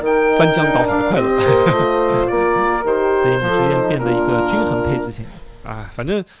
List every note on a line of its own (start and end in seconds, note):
0.00 0.57 D#3
0.00 0.59 D#4
0.00 1.17 A#4
0.00 0.87 G5
0.59 1.12 D4
0.59 0.88 D#4
0.87 1.15 D4
0.87 1.15 F5
1.12 1.43 C4
1.12 1.69 G4
1.12 2.26 D#5
1.19 2.32 C5
1.45 1.70 A#3
1.69 2.27 A3
1.69 2.82 F4
2.26 2.83 A#3
2.26 3.44 A#4
2.26 2.83 D5
2.83 3.40 D#3
2.83 3.41 G4
2.83 3.98 C5
3.41 3.97 F3
3.41 3.69 F4
3.41 3.97 A4
3.71 3.99 D#4
3.97 5.11 A#2
3.97 5.12 D4
3.97 5.10 F4
3.97 5.12 A#4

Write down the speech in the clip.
翻江倒海的快乐。所以你逐渐变得一个均衡配置型了。哎，反正